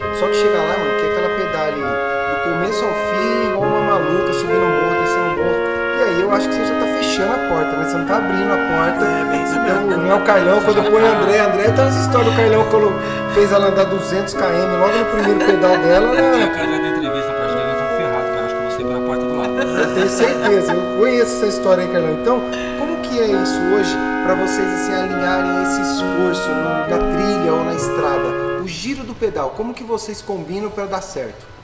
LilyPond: <<
  \new Staff \with { instrumentName = "clarinet" } { \time 4/4 \tempo 4 = 67 dis''2 f''4 dis''4 | cis''4 f''4 cis''4 dis''4 | f''4 fis''4 f''4 dis''4~ | dis''4. cis''2~ cis''8 |
e''4 fis''4 gis''4 e''4~ | e''4 dis''2.~ | dis''2 fis''2 | f''4 dis''2 cis''4 | }
  \new Staff \with { instrumentName = "trumpet" } { \time 4/4 c''2 cis''4 c''4 | gis'4 c''4 ais'4 gis'4~ | gis'4 ais'4 f'4 ais'4 | gis'4 fis'8 e'2~ e'8 |
cis''4 b'2 cis''4~ | cis''4 b'2.~ | b'2 gis'2~ | gis'4 ais'4 gis'2 | }
  \new Staff \with { instrumentName = "clarinet" } { \time 4/4 gis'2.~ gis'8 fis'8 | f'2. dis'4 | cis'1~ | cis'8 ais8 c'4 gis2 |
gis'4 fis'4 e'8 fis'8 gis'4 | fis'1~ | fis'2 dis'2 | cis'4. c'16 ais16 c'4 f'4 | }
  \new Staff \with { instrumentName = "tuba" } { \time 4/4 gis2 cis'4 gis4 | cis4 a4 ais4 c'4 | cis'4 ais4 gis4 fis4 | gis4 gis,4 cis2 |
cis'4 dis'4 e'8 dis'8 cis'8 b8 | ais4 b2.~ | b2 c'2 | cis'4 fis4 gis4 cis4 | }
>>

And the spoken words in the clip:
Só que chega lá, mano, quer que ela pedale do começo ao fim, igual uma maluca, subindo o morro, descendo o morro. E aí eu acho que você já tá fechando a porta, né? Você não tá abrindo a porta. É, bem isso então, mesmo. não é o Carlão, quando põe tá- André, André tem umas histórias. O Carlão quando fez ela andar 200 km logo no primeiro pedal dela, O dia ela... que a André dá entrevista pra gente, nós estamos ferrados, cara. Acho que eu vou sair pela porta do lado. Eu tenho certeza, eu conheço essa história aí, Carlão. Então, como que é isso hoje para vocês assim alinharem esse esforço no- na trilha ou na estrada? O giro do pedal, como que vocês combinam para dar certo?